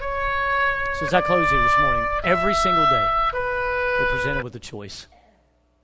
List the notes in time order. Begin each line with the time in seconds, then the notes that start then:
0.00 C#5
1.12 D5
2.22 E5
3.33 B4